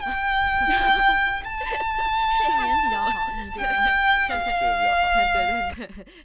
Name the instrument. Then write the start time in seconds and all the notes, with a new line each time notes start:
violin
0.00 G5
1.44 A5
3.57 G5
4.29 F5